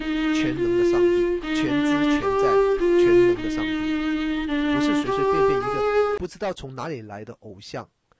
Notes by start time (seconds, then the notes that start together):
0.00 D#4
0.57 F4
1.43 D#4
1.67 D4
2.21 G4
2.79 F4
3.37 D#4
4.47 D4
5.06 G4
5.61 G#4